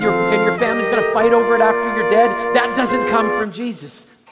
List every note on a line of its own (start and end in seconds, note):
0.00 0.61 F3
0.00 0.58 C4
0.00 0.59 A4
0.00 0.57 F5
0.57 0.89 G3
0.57 1.17 G4
0.57 2.86 A#4
0.57 1.14 D#5
0.89 1.18 A3
1.18 2.88 A#3
1.18 3.44 F4
1.18 2.88 D5
2.86 3.44 B3
2.86 3.43 G#4
2.86 3.16 C5
3.18 3.44 D5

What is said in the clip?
your and your family's going to fight over it after you're dead. That doesn't come from jesus.